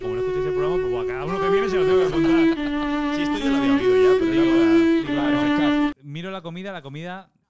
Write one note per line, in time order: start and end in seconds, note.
0.01 1.27 F#4
1.27 1.67 G4
1.67 2.10 F#4
2.13 2.55 E4
2.55 3.39 D4
3.39 3.80 C#4
3.80 4.19 F#4
4.19 5.04 E4
5.06 5.91 D4